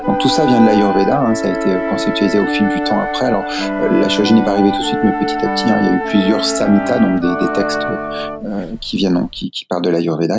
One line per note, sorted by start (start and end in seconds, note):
0.00 1.20 B3
0.00 1.21 D4
0.00 1.19 B4
0.00 1.21 G5
1.19 2.42 C#4
1.19 2.40 E4
1.19 3.59 A4
1.19 2.41 E5
2.40 6.00 D4
2.40 3.58 D4
2.40 3.60 F#5
3.58 4.78 G3
3.58 4.80 B4
3.58 4.20 E5
4.22 4.52 F#5
4.54 4.83 G5
4.81 5.41 A3
4.81 6.61 A4
4.81 6.03 F#5
5.42 5.98 G3
5.98 6.58 A3
5.98 7.23 C#4
5.98 7.20 E5
6.61 7.22 G2
6.61 7.21 G4
7.20 8.42 D3
7.20 8.44 A3
7.20 8.40 F#4
7.20 8.40 D5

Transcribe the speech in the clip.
Donc tout ça vient de l'Ayurveda. Hein. Ça a été conceptualisé au fil du temps après. Alors euh, la chirurgie n'est pas arrivée tout de suite, mais petit à petit, hein, il y a eu plusieurs samhitas, donc des, textes euh, qui viennent, qui, partent de l'Ayurveda.